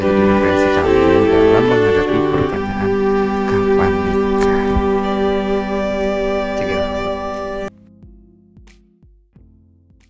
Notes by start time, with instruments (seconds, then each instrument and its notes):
0.00 cello G3, viola D4, violin G4 B4
0.44 cello D4
0.83 cello C4, viola E4, violin A4
1.23 cello A3
1.67 viola D4, cello D4, violin F#4
2.08 cello D3, violin G4
2.31 viola C4
2.51 cello G3, viola B3, violin G4
5.03 violin D5